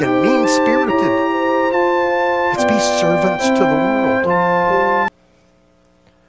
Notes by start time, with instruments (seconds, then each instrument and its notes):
0.00 tuba D#4, trombone G4, horn C5, trumpet G5
0.43 trumpet A5
0.86 tuba E4, horn C#5, trumpet A#5
1.31 horn C5
1.71 tuba F4, trombone F4, trumpet A5
2.55 tuba B3, horn D5, trumpet G5
3.38 tuba C4, trombone E4, horn C5
4.23 tuba F3, trombone F4, trumpet A5
4.68 tuba G3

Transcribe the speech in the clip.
and mean spirited. Let's be servants to the world.